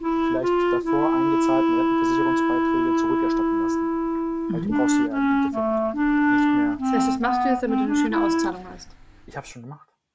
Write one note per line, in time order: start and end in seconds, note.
0.00 0.40 E4
0.40 0.82 F4
0.82 4.65 E4
4.67 5.09 D4
5.09 5.51 C#4
5.51 5.94 A3
5.94 6.77 D4
6.77 7.18 C4
7.18 7.61 B3
7.66 7.86 C4
7.86 8.08 D4
8.09 8.51 E4